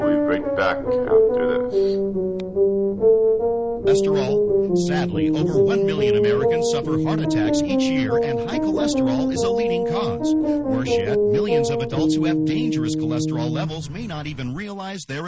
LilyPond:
\new Staff \with { instrumentName = "tuba" } { \time 4/4 \tempo 4 = 141 d'4 cis'4 b8 a8 b4 | g4 fis4 g4 a4 | ais4 g4 gis8 g8 f4 | dis8. f16 g4 gis4 ais4 |
dis4 dis'8 d'8 c'4 ais4 | dis'8 d'8 c'4 ais2 | dis'8 d'8 c'8 ais8 gis4 ais4 | dis1 | }